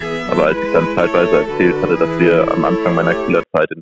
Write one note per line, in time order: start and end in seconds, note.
0.00 0.24 E3
0.00 0.50 B3
0.00 0.23 G#4
0.00 0.48 E5
0.25 0.48 F#3
0.25 0.46 A4
0.46 0.98 G#3
0.46 1.47 E4
0.46 0.96 B4
0.46 0.97 B4
0.97 1.48 A3
0.97 1.96 A4
0.97 1.46 C#5
1.47 1.97 D3
1.47 1.94 F#4
1.47 2.47 B4
1.94 2.46 E3
1.94 3.44 E4
1.94 2.42 G#4
2.42 2.91 A4
2.42 3.44 C#5
2.49 3.44 A3
2.92 3.41 G4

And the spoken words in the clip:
Aber als ich dann zeitweise erzählt hatte, dass wir am Anfang meiner Kieler Zeit in